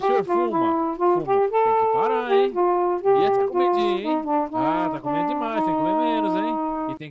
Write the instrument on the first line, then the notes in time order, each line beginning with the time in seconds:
saxophone
0.00 G4
0.25 F4
0.49 E4
0.97 F4
1.25 G4
1.50 A4
2.26 G4
2.51 F4
3.01 G4
3.50 F4
4.01 D#4
4.23 D4
4.49 D#4
5.01 D4
5.51 D#4